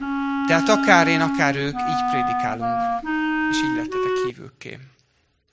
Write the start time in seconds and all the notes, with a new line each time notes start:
0.00 C#4
1.71 B3
2.58 A#3
3.02 D#4
3.88 F#4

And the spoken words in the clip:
Tehát akár én, akár ők, így prédikálunk, és így lettetek hívőkké.